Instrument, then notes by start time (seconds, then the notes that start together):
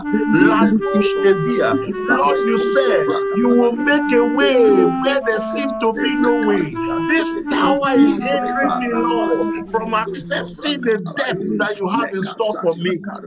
clarinet
0.00 D4
0.78 G4
1.89 F#4
2.24 G4
3.72 D4
4.46 C4
5.18 A3
5.94 D4
6.72 E4
7.42 D4
7.78 C#4
8.16 B3
8.91 E4